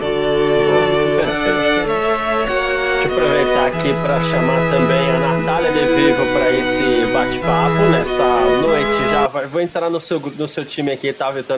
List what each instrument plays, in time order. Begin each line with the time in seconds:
0.00 cello D3, viola F#4, violin A4 D5
1.22 cello D4, viola A4, violin D5 F#5
1.85 cello A3, violin C#5 E5
2.46 cello A#3, viola F#4, violin F#5
3.08 cello B3, violin D#5
3.14 violin B4
3.71 cello E3, viola G#4, violin E5
5.58 cello B3, viola D#4, violin F#5
5.86 viola E4
6.16 cello B2, viola D#4
7.41 cello E3, viola G#4, violin E5
8.02 cello B3, viola F#4, violin D#5
8.64 cello G#3, viola G#4, violin E5